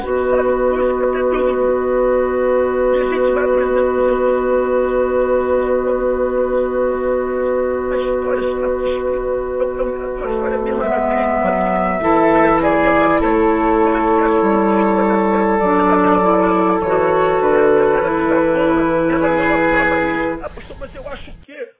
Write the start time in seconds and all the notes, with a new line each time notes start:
0.00 B3 F#4 B4 D#5
10.23 A3
10.79 G#3 B3 E5
11.42 F#3
12.00 E3 E4 A4
12.61 G#4 D5
13.20 A3 A4 C#5
14.41 G3
15.58 F#3 D4 D5
16.21 E4
16.80 E3 F#4 C#5
17.40 D3 B4
18.01 E3 E4
19.21 G#4